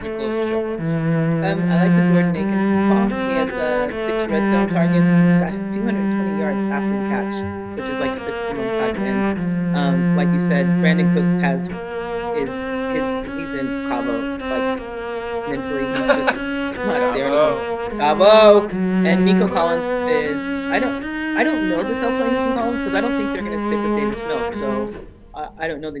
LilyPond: \new Staff \with { instrumentName = "cello" } { \time 4/4 \tempo 4 = 77 a4 e4 f4 g4 | c'8 b8 a8 g8 f4 g4~ | g2 c'8 ais8 a8 g8 | f2. ais4 |
c'4 cis'4. c'8 ais4 | c'4 cis'8 b8 ais4 gis4 | fis4 b4 cis'4 dis'4 | c'4 cis'4 gis4 ais8 gis8 | }